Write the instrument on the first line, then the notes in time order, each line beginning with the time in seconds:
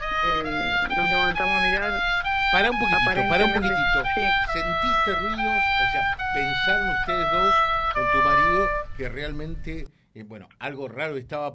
oboe
0.00 D#5
0.44 F5
0.89 G5
1.35 G#5
1.81 F5
2.24 G5
2.71 G#5
3.15 G5
3.61 F5
4.03 G5
4.47 E5
5.37 G5
6.18 F#5
7.07 E5
7.94 D5